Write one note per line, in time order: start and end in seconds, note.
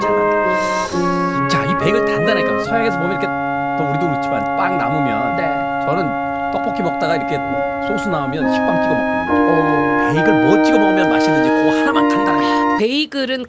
0.00 0.43 G#3
0.00 0.88 D#4
0.00 9.27 G#4
0.00 0.89 C5
0.43 0.87 F#3
0.89 1.34 F3
0.89 2.21 C#4
0.89 1.79 C#5
1.34 1.78 C#3
1.79 2.65 G#3
1.79 2.64 D#5
2.21 2.65 C4
2.64 7.50 C#3
2.64 8.39 C#4
2.64 8.38 F5
7.50 8.38 C#4
8.38 9.26 C4
8.38 9.26 D#4
8.38 10.15 G#5
9.26 10.16 D4
9.26 10.14 F4
9.26 12.80 A#4
10.14 11.90 D#4
10.14 11.92 D#4
10.14 11.45 G5
11.45 11.89 G#5
11.92 12.80 D4
11.92 12.80 F4
11.92 12.80 A#5